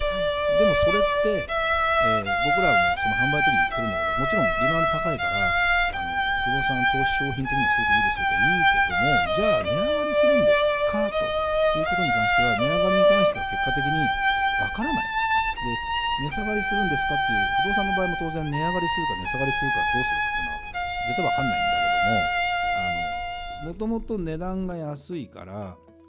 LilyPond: \new Staff \with { instrumentName = "violin" } { \time 4/4 \tempo 4 = 81 d''2 e''4 f''4 | g''4 e''2 f''4 | g''2 gis''4 g''4 | f''8 dis''8 d''2 dis''4 |
f''4 d''4 g''2 | a''4 ais''4 g''2~ | g''4 ais''4 gis''2 | f''1 | }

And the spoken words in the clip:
はい。でもそれって、えー僕らもその販売の時に言ってるんだけどもちろん利回り高いからあの不動産投資商品的にはすごくいいですよとは言うけどもじゃあ値上がりするんですかということに関しては値上がりに関しては結果的にわからない。で値下がりするんですかっていう不動産の場合も当然値上がりするか値下がりするかどうするかっていうのは絶対わかんないんだけどももともと値段が安いから